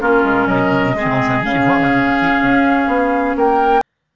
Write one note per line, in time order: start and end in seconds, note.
0.00 0.23 A#3
0.00 0.96 C#4
0.00 0.47 F4
0.00 0.47 A#4
0.23 0.46 G#3
0.46 0.93 F#3
0.46 0.95 A#4
0.46 1.43 D#5
0.93 1.41 G#3
0.93 1.42 C4
0.93 3.37 G#4
1.42 2.40 C#3
1.42 3.81 C#4
1.42 3.36 F5
2.40 2.87 C#4
2.87 3.35 B3
3.35 3.81 A#3
3.35 3.81 A#4
3.35 3.81 G5